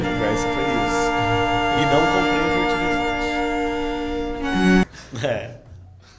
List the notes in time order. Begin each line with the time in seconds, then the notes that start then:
0.00 A#3 D4 A#4 F5
4.40 C#4 F#5
4.54 F#3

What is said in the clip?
conversa foi isso. E não comprei o fertilizante. É.